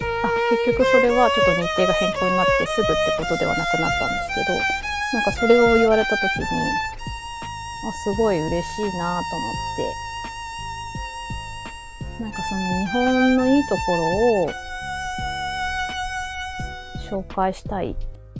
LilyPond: \new Staff \with { instrumentName = "violin" } { \time 4/4 \tempo 4 = 112 ais'4. c''8 cis''4 dis''4 | cis''4 dis''4 f''2 | g''4 gis''4 f''4 g''4 | a''4 ais''2.~ |
ais''1~ | ais''2. a''4 | g''4 a''2 fis''4~ | fis''1 | }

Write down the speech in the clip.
あ、結局それはちょっと日程が変更になってすぐってことではなくなったんですけど、なんかそれを言われた時に、あ、すごい嬉しいなと思って、なんかその日本のいいところを紹介したい、